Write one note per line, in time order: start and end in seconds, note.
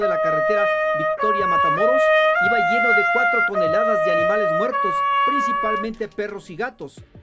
0.00 1.18 D#5
1.18 1.76 C#5
1.76 2.35 D#5
2.35 3.52 F5
3.53 4.71 D#5
4.71 5.89 C#5